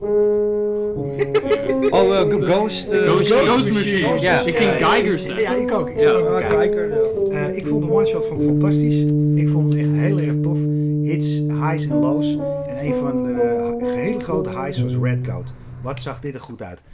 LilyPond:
\new Staff \with { instrumentName = "tuba" } { \time 4/4 \tempo 4 = 126 gis2 cis4 cis'8 c'8 | ais8 gis8 fis4 gis4. cis8~ | cis8 cis'8 b8 ais8 gis8 fis4 b8~ | b8 a4 gis4 a8 g8 fis8 |
d8 a4 d2~ d8~ | d1~ | d4 d'4 cis'4 b4 | ais4 b4 fis4 b,4 | }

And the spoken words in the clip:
God, hoe heet die? Oh, Ghost. Ghost, Machine. Ghost Machine. Ghost Ja. Ik ging. Geiger zeggen. Ja, ik ook. Ik zat Ja. ook Ah, ja. Eh, ik vond de one-shot vond ik fantastisch. Ik vond hem echt heel erg tof. Hits, highs en lows. En een van de hele grote highs was Redcoat. Wat zag dit er goed uit?